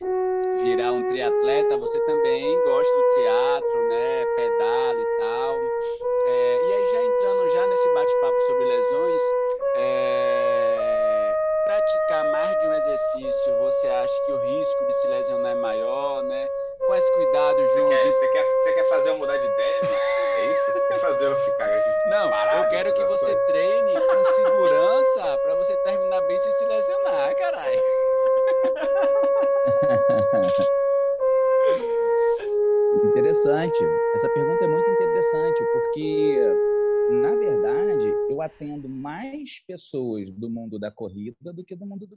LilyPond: \new Staff \with { instrumentName = "horn" } { \time 4/4 \tempo 4 = 50 fis'4 gis'8 ais'8 b'4 ais'4~ | ais'4 b'2. | cis''4 dis''2 cis''4~ | cis''2 c''2 |
cis''2 dis''4 cis''4 | c''4 cis''2 c''4 | cis''2 c''8 ais'8 gis'4 | ais'2 gis'2 | }